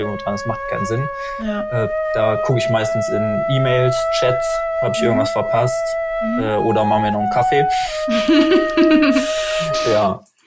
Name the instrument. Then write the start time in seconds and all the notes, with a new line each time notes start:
flute
0.00 C#5
1.43 D#5
2.49 E5
6.43 G#5
7.17 F#5
7.86 D#5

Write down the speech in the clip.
irgendwo dran. Das macht keinen Sinn. Ja. Äh, da gucke ich meistens in E-Mails, Chat, habe ich mhm. irgendwas verpasst mhm. äh, oder machen wir noch einen Kaffee. ja,